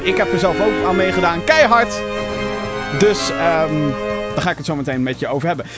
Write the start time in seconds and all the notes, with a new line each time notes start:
0.00 D#4 F#4 A#4 F#5
0.15 A#3
0.23 F4
0.46 C4 D#4 G#4
0.88 C#4 F4 F5
1.07 F#4 A#4
1.30 G#3 G#4 C5 D#5
2.71 F#5
3.14 C#4 C#5 E5
3.56 G#3 C5 D#5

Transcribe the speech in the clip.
Ik heb er zelf ook aan meegedaan. Keihard. Dus, um, daar ga ik het zo meteen met je over hebben.